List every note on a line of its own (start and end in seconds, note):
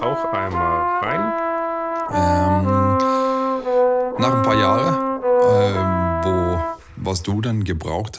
0.00 0.52 E4
0.52 1.04 F4
1.07 2.10 E4
2.11 2.63 D4
2.63 3.62 C4
3.62 4.14 B3
4.18 5.20 C4
5.20 5.72 B3
5.74 6.77 E4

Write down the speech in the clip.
auch einmal rein. Ähm, nach ein paar Jahren, äh, wo was du dann gebraucht